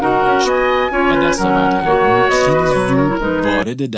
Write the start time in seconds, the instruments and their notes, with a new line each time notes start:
0.00 bassoon D#4, clarinet F#4, oboe A#4, flute F#5
0.25 bassoon C#4
0.43 bassoon B3, oboe D#5, flute G#5
0.91 bassoon C#4, clarinet F4, oboe C#5
1.14 oboe B4
1.36 bassoon F#3, clarinet C#4, oboe A#4, flute F#5
1.84 bassoon A#3, clarinet F#4, oboe C#5
2.28 bassoon B3, flute D#5
2.52 oboe B4
2.71 bassoon F#3, flute C#5
2.96 oboe A#4
3.07 clarinet E4
3.19 bassoon G#3, clarinet D#4, flute B4
3.43 oboe G#4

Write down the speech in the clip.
دنبالش بود. و دستاوردهای اون خیلی زود وارد